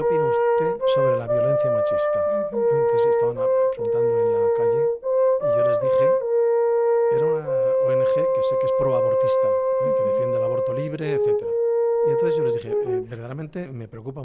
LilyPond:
\new Staff \with { instrumentName = "horn" } { \time 4/4 \tempo 4 = 147 ais'2 c''4 d''4~ | d''2~ d''16 ais'4.~ ais'16~ | ais'16 c''4 ais'2~ ais'8.~ | ais'16 c''4 d''4 c''4 ais'8.~ |
ais'2~ ais'16 c''4.~ c''16~ | c''1~ | c''2. gis'4 | ais'2. gis'8 fis'8 | }